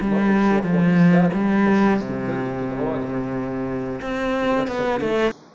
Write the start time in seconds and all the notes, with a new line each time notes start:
0.00 G3
0.63 F3
1.33 G3
2.00 C3
4.01 C4
4.67 B3
5.00 A3